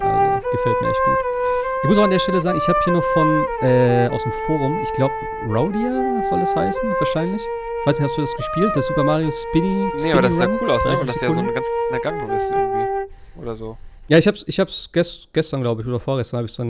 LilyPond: \new Staff \with { instrumentName = "flute" } { \time 4/4 \tempo 4 = 147 g'4 b'4 c''4 b'4 | c''2 d''4 c''4~ | c''8 ais'16 a'16 ais'8 g'8 a'2~ | a'4. ais'8 gis'8 g'4.~ |
g'8 c''4 ais'2~ ais'8~ | ais'8 dis''4 c''4 ais'4.~ | ais'4. c''4. ais'8 gis'8 | ais'4. gis'8 g'2 | }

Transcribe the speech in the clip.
Ja. Also gefällt mir echt gut. Ich muss auch an der Stelle sagen, ich habe hier noch von, äh, aus dem Forum, ich glaube, Rowdia soll das heißen, wahrscheinlich. Ich weiß nicht, hast du das gespielt? Der Super Mario Spinny? Spinny nee, aber das sah cool aus, ne? weil das ja so ein ganz kleiner Gang nur ist irgendwie. Oder so. Ja, ich hab's, ich hab's gest, gestern, glaube ich, oder vorgestern habe ich es dann